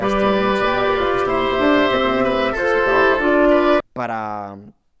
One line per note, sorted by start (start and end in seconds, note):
0.00 0.62 G3
0.00 2.56 G4
0.00 1.28 B4
0.00 1.29 D5
0.64 0.95 G4
0.95 1.25 F4
1.25 1.57 E4
1.25 2.23 C5
1.25 2.57 E5
1.59 1.90 D4
1.90 2.54 C4
2.23 2.52 B4
2.52 2.87 F4
2.52 3.47 A4
2.52 2.85 A4
2.52 3.21 C5
2.85 3.19 E4
2.85 3.16 G4
3.19 3.80 D4
3.19 3.80 F4
3.19 3.80 D5
3.50 3.80 B4